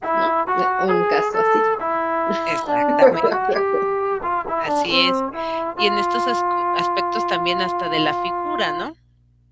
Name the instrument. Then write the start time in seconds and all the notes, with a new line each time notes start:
trombone
0.03 E4
0.47 F#4
0.88 G#4
1.33 A4
1.80 E4
2.66 D4
3.12 E4
3.32 F#4
3.54 G4
4.22 F4
4.47 E4
4.66 D4
4.90 C4
5.32 E4
5.77 F4